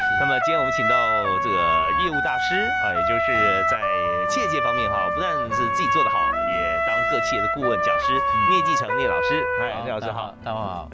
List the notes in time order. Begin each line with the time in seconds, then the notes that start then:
0.00 F#5
0.41 E5
1.24 C#5
2.11 F#5
2.95 E5
3.80 D5
5.49 C#5
6.32 E5
7.61 D5
8.02 C#5
8.88 B4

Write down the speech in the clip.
那么今天我们请到这个业务大师啊，也就是在企业界方面哈，不但是自己做的好，也当各企业的顾问讲师聂继成聂老师。哎，聂老师好，大家好。